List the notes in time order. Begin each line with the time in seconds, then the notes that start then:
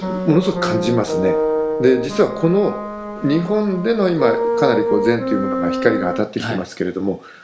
0.00 F#3
0.52 F3
1.05 D#3
2.07 G#3
4.17 A#3
5.17 C4